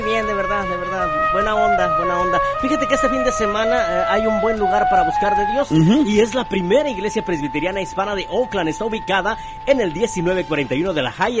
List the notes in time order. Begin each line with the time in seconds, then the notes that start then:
0.00 C#5
0.97 D#5
1.54 F5
1.78 D#5
2.02 C#5
2.53 D#5
3.55 E5
4.58 F#5
5.09 G#5
5.60 A5